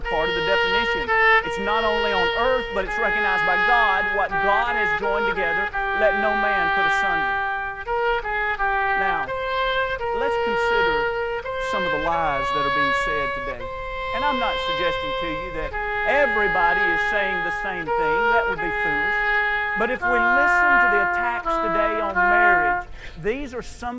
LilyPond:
\new Staff \with { instrumentName = "oboe" } { \time 4/4 \tempo 4 = 84 ais'4. a'8 ais'2 | gis'2 g'8 gis'8 ais'8 gis'8 | g'2. ais'8 gis'8 | g'4 c''4 ais'2 |
c''4 cis''2 c''4~ | c''2 gis'2~ | gis'4 ais'4 gis'2 | f'2 e'4 f'4 | }